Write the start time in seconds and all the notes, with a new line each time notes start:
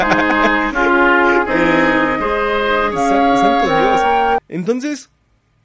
0.00 G#3 D#4 G#4 C5
0.71 C#4 F4 G#4
1.45 C4 D#4 G#4 D#5
2.19 G#3 G#4 C5
2.91 C#4 C#5 F5
3.64 C4 A#4 G5
4.02 A#3